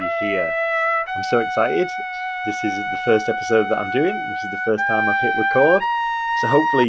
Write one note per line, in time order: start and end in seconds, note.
0.00 1.05 E5
1.06 4.75 F#5
4.77 5.80 G5
5.80 6.84 A#5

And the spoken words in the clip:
you here. I'm so excited. This is the first episode that I'm doing. This is the first time I've hit record. So hopefully